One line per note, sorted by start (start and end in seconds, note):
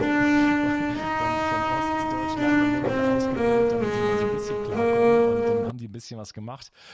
0.00 0.95 D4
0.95 2.36 D#4
2.36 2.84 D4
2.87 3.35 C4
3.35 3.81 A#3
3.81 4.75 G#3
4.75 5.70 A#3